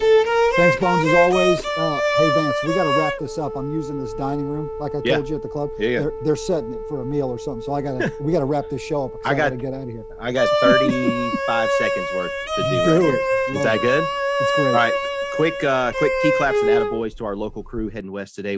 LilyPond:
\new Staff \with { instrumentName = "violin" } { \time 4/4 \tempo 4 = 113 a'8 ais'8 c''8 ais'8 c''8 dis''8 d''4~ | d''4 cis''4 a'2~ | a'1~ | a'1~ |
a'2.~ a'8 d''8~ | d''8 cis''2. dis''8~ | dis''8 c''4 cis''2~ cis''8~ | cis''2 c''4 gis'4 | }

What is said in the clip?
Thanks, Bones, as always. Uh, hey, Vance, we got to wrap this up. I'm using this dining room, like I Yeah. told you at the club. Yeah, yeah. They're, they're setting it for a meal or something. So I got to, we got to wrap this show up. I I got to get out of here. I got 35 seconds worth to do, Do right it. here. Is Love that it. good? It's great. All right. Quick, uh, quick T claps and attaboys to our local crew heading west today.